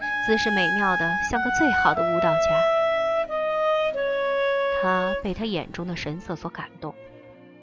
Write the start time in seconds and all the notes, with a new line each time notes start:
0.00 G#5
1.32 F#5
1.95 E5
3.28 D#5
3.93 C#5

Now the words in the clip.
姿势美妙的像个最好的舞蹈家。他被他眼中的神色所感动。